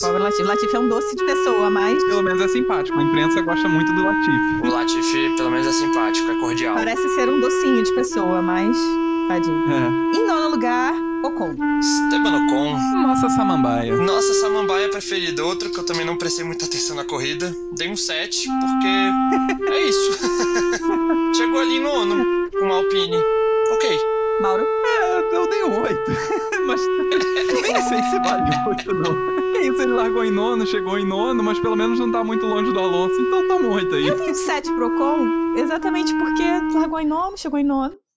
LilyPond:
\new Staff \with { instrumentName = "clarinet" } { \time 4/4 \tempo 4 = 52 gis'4 fis'4. e'8 dis'4 | e'2 fis'4 e'4~ | e'2 d'4 c'4 | g'4 f'2. |
c'4 g'8 f'8 e'4 f'8 g'8 | a'2. fis'4 | b4 fis'2 f'4 | fis'2 e'4 dis'4 | }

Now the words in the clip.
Pobre Latifi. Latifi é um doce de pessoa, mas Pelo menos é simpático. A imprensa gosta muito do Latifi. O Latifi, pelo menos, é simpático, é cordial. parece ser um docinho de pessoa, mas tadinho. É. Em nono lugar, Ocon. Esteban Ocon. Nossa samambaia. Nossa samambaia preferida. Outro que eu também não prestei muita atenção na corrida. Dei um 7, porque é isso. Chegou ali em nono, com uma Alpine. Ok. Mauro? É, eu dei um 8. mas nem sei se vale 8, não. Que isso, ele largou em nono, chegou em nono, mas pelo menos não tá muito longe do Alonso. Então toma um 8 aí. Eu tenho 7 pro Ocon, exatamente porque largou em nono, chegou em nono,